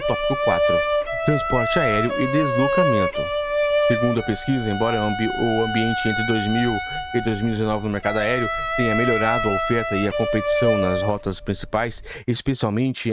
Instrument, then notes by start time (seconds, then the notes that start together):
violin
0.00 D5
1.06 E5
2.09 C#5
3.13 D5
4.18 F#5
8.02 E5
10.11 D5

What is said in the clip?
tópico 4. Transporte aéreo e deslocamento. Segundo a pesquisa, embora o ambiente entre 2000 e 2019 no mercado aéreo tenha melhorado a oferta e a competição nas rotas principais, especialmente